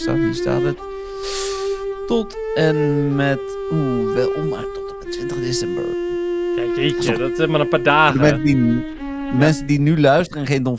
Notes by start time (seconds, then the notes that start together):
0.00 E4
0.35 F4
0.78 G4
2.33 A4
3.10 G4
5.05 F4
8.18 D#4
8.98 C#4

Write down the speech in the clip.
staan. Hier staat het. Tot en met, oeh, wel maar tot en met 20 december. Ja, jeetje, Alsof- dat is maar een paar dagen. mensen die, mensen die nu luisteren en geen Don